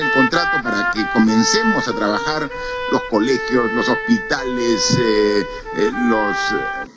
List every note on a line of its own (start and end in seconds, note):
0.00 0.31 A4
0.31 0.62 G4
0.63 0.94 F4
0.95 1.26 G4
1.27 1.89 A4
1.89 2.49 A#4
2.49 3.12 B4
3.12 4.37 A4
4.37 5.62 B4
5.64 5.92 A4
5.92 6.86 G4